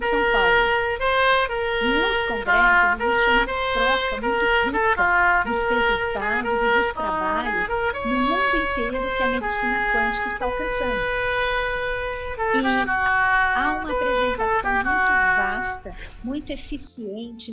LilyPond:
\new Staff \with { instrumentName = "oboe" } { \time 4/4 \tempo 4 = 121 ais'2 c''4 ais'4~ | ais'4 f'4 ais'4 c''4~ | c''8 ais'4 a'8 f'4 ais'4~ | ais'8 gis'8 ais'4 dis'4 gis'8 ais'8 |
cis''2 c''4 gis'4~ | gis'4 b'2.~ | b'4 a'8 g'8 fis'2 | b'4 a'8 g'8 fis'2 | }